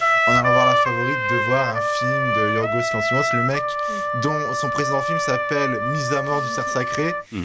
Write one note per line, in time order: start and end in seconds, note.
0.00 0.43 E5
0.43 0.85 D5
0.85 1.73 C5
1.74 2.61 D5
2.61 3.50 E5
3.53 7.26 D5